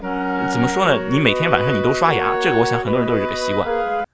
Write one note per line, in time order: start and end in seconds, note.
0.00 1.22 F#3
0.00 0.79 C#4
0.00 1.23 A#4
0.00 0.83 F#5
0.79 3.62 F#4
0.79 1.23 C#5
1.22 2.03 B3
1.22 2.05 B4
1.22 2.03 D#5
2.03 2.83 A#3
2.03 2.86 C#5
2.03 2.85 F#5
2.83 3.64 B3
2.83 4.04 B4
2.83 3.64 D#5
3.63 3.84 A#3
3.63 4.04 G#4
3.63 4.04 F5
3.84 4.04 G#3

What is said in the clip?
怎么说呢？你每天晚上你都刷牙，这个我想很多人都是这个习惯。